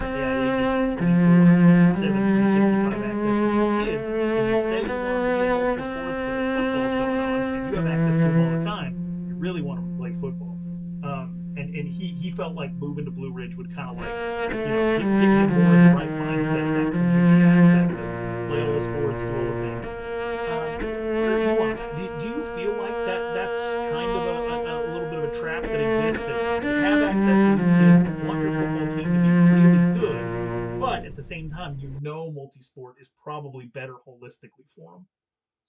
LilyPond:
\new Staff \with { instrumentName = "cello" } { \time 4/4 \tempo 4 = 62 c'4 f4 g4 gis4 | a4 b4 c'2 | e4 f2.~ | f2~ f8 ais8 a8 g8 |
f8 dis4 f4 ais,4.~ | ais,8 ais4 a4 ais4.~ | ais2~ ais8 a8 ais8 d'8 | g8 f8 dis4 f4 ais,4 | }